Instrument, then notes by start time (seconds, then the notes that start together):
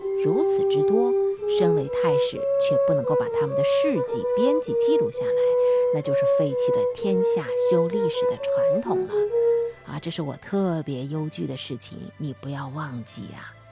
horn
0.00 G4
1.38 G#4
1.85 B4
2.33 C#5
3.03 B4
3.25 A#4
3.47 C#5
3.94 B4
4.08 A#4
4.19 B4
4.65 A#4
5.14 B4
6.02 C#5
6.48 B4
6.97 A#4
7.45 B4
7.90 A#4
8.13 B4
8.37 C#5
8.85 F#4
9.09 G#4
9.30 A#4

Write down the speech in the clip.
如此之多。身为太史，却不能够把他们的事迹编辑记录下来，那就是废弃了天下修历史的传统了。啊，这是我特别忧惧的事情，你不要忘记呀！